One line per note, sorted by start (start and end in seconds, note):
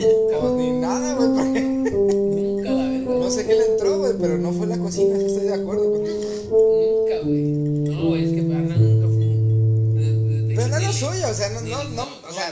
0.00 0.38 A3
0.40 1.15 B3
1.15 1.91 C4
1.91 2.67 G3
2.67 3.04 C4
3.06 3.43 B3
3.45 3.81 A3
3.81 4.18 G3
4.18 4.94 F3
4.95 5.69 G3
5.69 6.45 G#3
6.50 7.21 A3
7.21 7.97 D3
7.99 8.74 E3
8.74 11.02 A2